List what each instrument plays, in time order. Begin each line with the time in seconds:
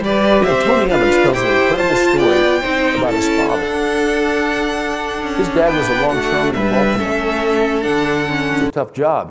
0.00 cello G3, viola G4, violin B4 D5
0.43 cello C4, violin C5 E5
0.88 cello D4, viola F4, violin B4 F5
1.33 cello E4, viola G4, violin C5 G5
1.76 cello F4, viola F4, violin A5
2.17 cello B3, violin D5 G5
2.60 cello C4, viola D#4, violin C5
2.95 violin A#4
3.04 cello C#4, viola E4, violin A4 A5
3.49 cello D4, viola D4, violin F#5
5.22 cello C#4
5.64 cello B3, violin B4 G5
6.08 cello A3, violin F#4 F#5
6.53 cello G3, violin B4 E5
6.98 cello A3, viola C#4, violin A4
7.81 cello D3, viola D4, violin F#5
8.28 viola C#4